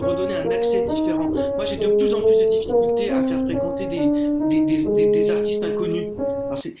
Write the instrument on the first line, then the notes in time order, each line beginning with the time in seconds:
tuba
0.00 C#4
0.44 A#3
0.87 D#4
1.35 C#4
1.78 G#3
2.21 A3
2.69 A#3
3.08 C4
3.53 C#4
3.96 D4
4.40 D#4
4.84 G#3
6.17 C#4